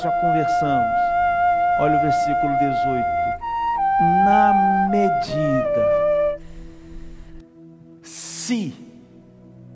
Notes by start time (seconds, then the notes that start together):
0.00 F5
3.40 A#5
3.77 G5
4.88 F5
5.27 D#5
5.65 D5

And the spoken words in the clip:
já conversamos. Olha o versículo 18. Na medida, se,